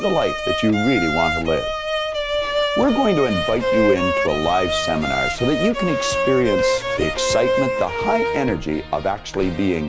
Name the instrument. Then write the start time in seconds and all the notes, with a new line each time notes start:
violin
0.00 D#5
0.72 F5
1.45 D#5
2.14 D5
2.88 D#5
3.60 C5
3.95 C#5
4.28 D#5
5.01 F5
5.37 D#5
5.73 C#5
6.44 C5
6.81 C#5
6.98 D#5
7.15 C5
7.87 A#4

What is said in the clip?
the life that you really want to live. We're going to invite you into a live seminar so that you can experience the excitement, the high energy of actually being